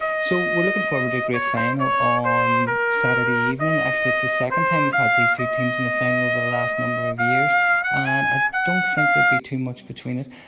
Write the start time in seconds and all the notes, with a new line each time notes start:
0.00 D#5
1.32 C#5
1.56 C5
1.78 C#5
2.24 C5
2.66 A#4
3.59 D#5
4.50 C5
4.92 F5
5.37 D#5
7.17 F5
7.83 F#5
8.05 G#5
8.52 F#5
8.96 F5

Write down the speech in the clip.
So we're looking forward to a great final on Saturday evening. Actually, it's the second time we've had these two teams in the final over the last number of years, and I don't think there'd be too much between it.